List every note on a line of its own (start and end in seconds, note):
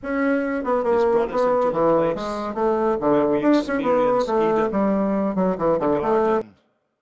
0.02 0.64 C#4
0.64 0.83 B3
0.83 1.26 A#3
1.31 1.72 B3
1.72 2.14 E3
2.14 2.54 G#3
2.54 2.97 A3
3.00 3.41 D3
3.41 3.62 D4
3.67 3.82 C#4
3.82 4.24 B3
4.26 4.69 A3
4.71 5.35 G3
5.35 5.56 F#3
5.58 5.79 E3
5.79 6.01 D3
6.01 6.41 A3